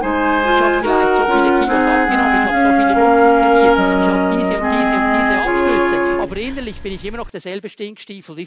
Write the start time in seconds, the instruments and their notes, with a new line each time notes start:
0.00 bassoon G#3, clarinet D#4, oboe C5, flute G#5
0.44 clarinet F4
0.82 bassoon D#4, clarinet F#4, oboe A#4, flute F#5
1.27 bassoon C#4, clarinet F4
1.66 bassoon C4, clarinet D#4, oboe G#4
2.06 bassoon G#3, clarinet C4
2.49 clarinet C#4, bassoon C#4, flute F5
2.94 bassoon A#3, oboe A#4
3.75 bassoon F#3, flute D#5
4.57 bassoon G#3, clarinet C4, oboe G#4
5.43 bassoon C#3, clarinet F4, flute C#5